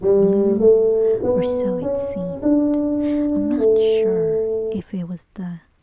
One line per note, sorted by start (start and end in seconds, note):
0.01 0.59 G3
0.59 1.19 A3
1.22 1.81 B3
1.81 2.41 C#4
2.42 3.58 D4
3.58 4.78 A3